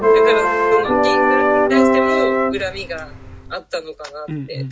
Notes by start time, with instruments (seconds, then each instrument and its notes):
0.00 tuba A3, trombone E4, horn A4, trumpet C5
0.42 trombone F4
0.84 tuba B3, trombone D4, horn G4, trumpet D5
1.69 tuba C4, trombone C4, trumpet E5